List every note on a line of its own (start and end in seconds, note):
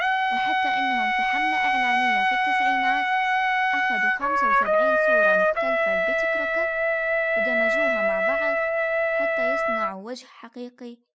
0.00 4.19 F#5
4.20 4.64 C#5
4.65 5.53 D#5
5.55 9.93 E5